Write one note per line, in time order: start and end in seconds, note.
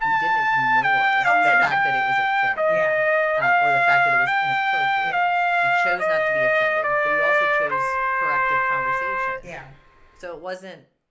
0.00 0.83 A5
0.83 1.25 G5
1.25 1.68 F5
1.70 2.56 G5
2.56 3.41 D#5
3.41 4.26 F5
4.26 5.12 G5
5.12 5.98 F5
5.99 6.83 D#5
6.83 7.68 D5
7.70 9.42 C5